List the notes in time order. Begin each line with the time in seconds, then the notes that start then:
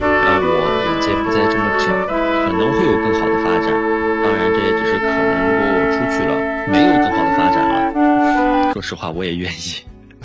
0.00 D4 F#4 A4 D5
0.22 C#4
0.40 B3 B4
0.64 A3
0.82 G#3 E4
1.23 A3 A4 C#5
1.67 G#3 F#4
1.86 F#3 D5
2.07 G#3 E4 B4 E5
2.49 A3 A4 C#5
5.00 C#4 E5
6.65 D4 F#5
7.07 C#4 E4 A5
7.29 D4
7.50 E4
7.70 G5
7.92 D4 F#5
8.34 B3 B4
8.52 G5